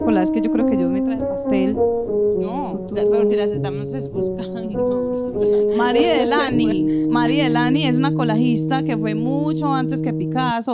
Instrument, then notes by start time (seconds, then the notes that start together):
tuba
0.00 D#4
0.58 C4
1.19 C#4
1.44 C4
1.76 A#3
2.07 G#3
2.34 F#3
2.94 G#3
3.53 C#3
4.14 F#3
4.74 B3
5.34 G#3
5.91 A#3
6.51 D#3